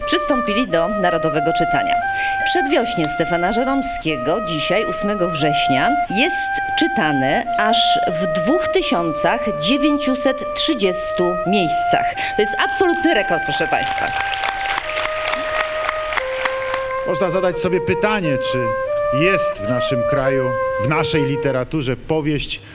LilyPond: \new Staff \with { instrumentName = "flute" } { \time 4/4 \tempo 4 = 89 d''4 dis''4 f''4 g''4 | f''2 dis''2 | f''4 g''2 f''4 | dis''4 d''2. |
dis''4 f''4 g''2~ | g''2 dis''2 | c''2 ais'4 c''4 | d''4 dis''8 d''8 c''4 ais'4 | }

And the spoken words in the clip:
przystąpili do Narodowego Czytania. Przedwiośnie Stefana Żeromskiego, dzisiaj 8 września, jest czytane aż w 2930 miejscach. To jest absolutny rekord, proszę Państwa. Można zadać sobie pytanie, czy jest w naszym kraju, w naszej literaturze powieść